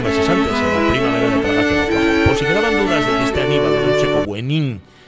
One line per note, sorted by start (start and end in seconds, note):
0.00 0.47 A3
0.00 0.47 C#4
0.00 0.50 A4
0.00 1.44 E5
0.47 0.95 G#3
0.47 0.71 B3
0.47 0.97 B4
0.75 0.96 E4
0.95 1.42 A3
0.95 1.43 C#4
0.95 4.25 A4
1.43 1.90 D4
1.43 1.87 D4
1.43 1.90 F#5
1.87 2.37 C#4
1.87 2.34 E4
1.87 2.37 G5
2.37 3.07 D4
2.37 2.85 D4
2.37 2.86 F#5
2.86 3.33 A3
2.86 3.33 E5
3.07 3.30 C#4
3.30 4.25 D3
3.30 4.25 F#4
3.30 4.25 D5